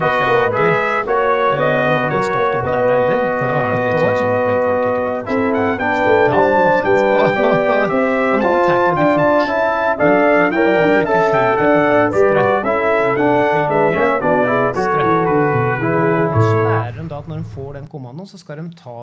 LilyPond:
<<
  \new Staff \with { instrumentName = "trumpet" } { \time 4/4 \tempo 4 = 114 dis''4 e''4 cis''4 dis''4 | cis''4 dis''2.~ | dis''2 e''8 fis''8 g''4 | a''4 g''2 e''4 |
a''4 g''8 a''4. f''4 | g''4 a''8 g''8 fis''4 d''4 | e''4 fis''4 e''4 d''4 | cis''4 b'2 cis''4 | }
  \new Staff \with { instrumentName = "horn" } { \time 4/4 b'2 cis''4. b'8 | ais'8 cis''8 b'2.~ | b'2 a'4 b'4 | c''4 b'4 d''4 c''4~ |
c''4 d''4 e''4 d''4 | cis''16 d''8. e''4 d''4 b'4 | a'2 b'8 cis''8 fis'8 gis'8 | a'2 gis'4 a'4 | }
  \new Staff \with { instrumentName = "trombone" } { \time 4/4 fis'4 gis'4 fis'2~ | fis'1~ | fis'2 e'4 d'4~ | d'2 g'2 |
f'2 e'4 a'4 | ais'4 a'2 g'8 fis'8 | e'4 d'4. cis'8 d'8 e'8 | fis'2 e'2 | }
  \new Staff \with { instrumentName = "tuba" } { \time 4/4 b8 ais8 gis4 ais4 b4 | fis8 ais8 b2.~ | b2 c'4 b8 a8 | g8 fis8 g4 b4 c'4 |
f'4 d'4 cis'4 d'4 | e'8 d'8 cis'4 d'4 g4 | cis'4 d'4 gis8 ais8 b4 | fis8 e8 d8 b,8 e4 a,4 | }
>>